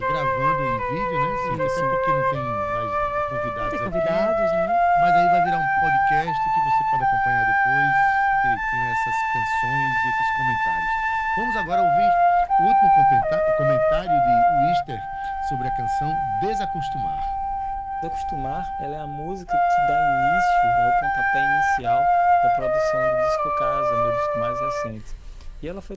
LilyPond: \new Staff \with { instrumentName = "flute" } { \time 4/4 \tempo 4 = 77 c''4 b'4 c''4 d''4~ | d''4 e''4 f''4 g''4 | a''4 g''2 a''4~ | a''2. f''4 |
g''4 dis''4 f''4 g''4~ | g''1~ | g''4 f''2 g''4 | f''4 dis''4 d''2 | }